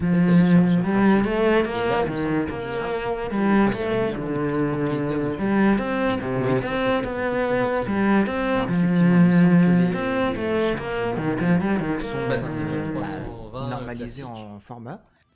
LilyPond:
\new Staff \with { instrumentName = "cello" } { \time 4/4 \tempo 4 = 145 f2 g4 a4 | ais4 dis4 ais2 | g4 a4 d2~ | d4 g4 c'4 c4 |
c'4 b2 g4 | c'4 f2. | c'4 a4 ais4 dis8 f8 | g8 dis8 ais4 dis2 | }